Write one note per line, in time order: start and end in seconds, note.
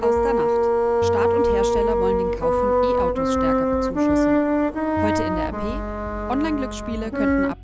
0.00 2.37 A#3
2.39 3.13 B3
3.13 3.92 C4
3.93 4.72 D4
4.74 5.51 D#4
5.51 7.09 G#3
7.11 7.51 C#4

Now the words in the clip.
Aus der Nacht. Staat und Hersteller wollen den Kauf von E-Autos stärker bezuschussen. Heute in der RP, Online-Glücksspiele könnten ab